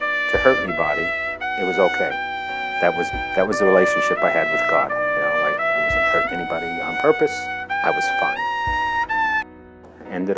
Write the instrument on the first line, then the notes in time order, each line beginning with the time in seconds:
trumpet
0.00 D5
0.67 E5
1.40 F#5
2.10 G5
3.51 D5
4.16 E5
4.88 D5
5.58 E5
6.27 F#5
7.68 G5
8.36 A#5
9.08 A5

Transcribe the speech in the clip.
to hurt anybody, it was okay. That was that was the relationship I had with God. You know, I, I wasn't hurting anybody on purpose. I was fine. Ended